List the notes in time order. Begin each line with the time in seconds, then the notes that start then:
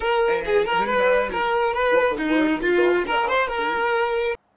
0.00 A#4
0.45 G#4
0.65 A#4
0.86 B4
1.32 A#4
1.73 B4
2.17 D#4
2.61 F4
3.06 A#4
3.27 C5
3.48 A#4